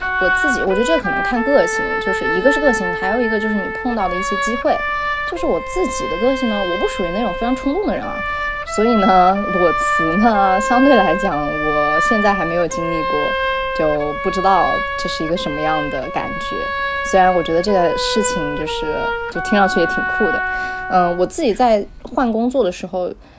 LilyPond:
\new Staff \with { instrumentName = "oboe" } { \time 4/4 \tempo 4 = 90 fis'4 b'8 g'8 a'2~ | a'2 cis''4 d''4 | c''1 | d''4 e''4 d''4. c''8~ |
c''4 d''2 c''4~ | c''4 cis''2 c''4 | cis''2~ cis''8 b'4. | ais'4 fis'2. | }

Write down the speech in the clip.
我自己我觉得这可能看个性，就是一个是个性，还有一个就是你碰到的一些机会。就是我自己的个性呢，我不属于那种非常冲动的人啊，所以呢，裸辞呢，相对来讲，我现在还没有经历过，就不知道这是一个什么样的感觉。虽然我觉得这个事情就是就听上去也挺酷的，嗯，我自己在换工作的时候。